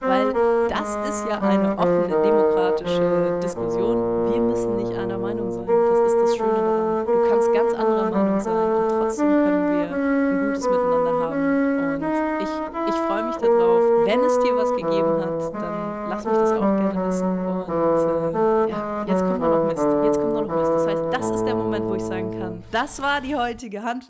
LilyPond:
\new Staff \with { instrumentName = "bassoon" } { \time 4/4 \tempo 4 = 85 c'8 ais8 gis4 g8 f8 dis4 | f4 ais,2. | ais4 a4 ais4 a8 g8 | a4 d'4 cis'4 b4 |
cis'4 dis'4 e'4 ais4 | b4 e4 gis4 a8 g8 | fis4 e4 a8 gis8 fis8 e8 | d4 e4 a,2 | }